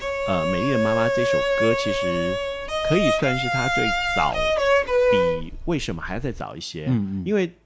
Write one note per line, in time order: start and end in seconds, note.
0.00 2.68 C#5
2.68 3.22 D#5
3.23 4.31 F5
4.33 4.57 D#5
4.57 4.84 C#5
4.86 5.41 B4